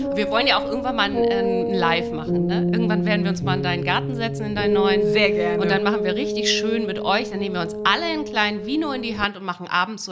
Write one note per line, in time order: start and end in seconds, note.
0.00 1.13 C#4
1.13 2.26 A#3
2.26 3.41 F3
3.41 4.56 C#3
4.57 9.19 G#3